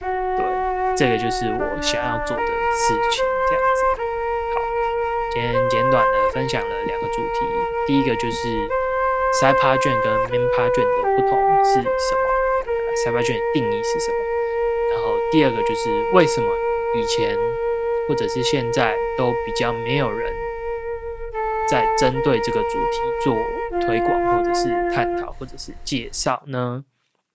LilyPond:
\new Staff \with { instrumentName = "flute" } { \time 4/4 \tempo 4 = 76 fis'2 d'4 ais'4 | c''4 ais'2 c''4 | ais'2. c''4~ | c''4 b'4 g'4 c''4 |
ais'1~ | ais'1~ | ais'2. a'4 | ais'2 f'2 | }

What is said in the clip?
对，这个就是我想要做的事情。这样子，好，今天简短的分享了两个主题。第一个就是 c y p a 卷跟 m a n p a 卷的不同是什么？啊，CPA 卷的定义是什么？然后第二个就是为什么以前或者是现在都比较没有人。在针对这个主题做推广，或者是探讨，或者是介绍呢？